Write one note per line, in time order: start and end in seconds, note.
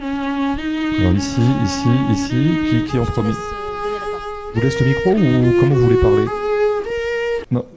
0.00 0.57 C#4
0.57 1.14 D#4
1.15 2.29 C#4
2.29 2.86 D#4
2.88 4.56 G#4
4.56 5.13 A#4
5.17 5.42 D#4
5.42 5.71 F4
5.71 6.26 F#4
6.26 6.83 G#4
6.85 7.42 A#4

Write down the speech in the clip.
Alors ici, ici, ici, qui, qui en premier? laisse, euh, donner la parole. Je vous laisse le micro ou comment vous voulez parler? Non.